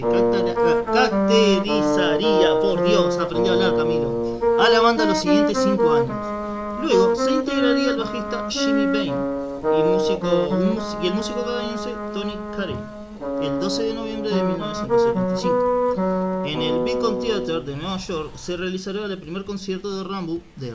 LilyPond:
\new Staff \with { instrumentName = "bassoon" } { \time 4/4 \tempo 4 = 109 ais,4 ais8 a8 g4 d4 | dis4 f4 ais,2 | ais4 dis'8 d'8 c'8 ais8 gis4~ | gis8 ais8 c'8 cis'4 gis4 cis'8~ |
cis'8 cis4 dis4 f8 fis8 gis8~ | gis1 | cis2 fis8 gis8 ais8 fis8 | b4 fis4 b,2 | }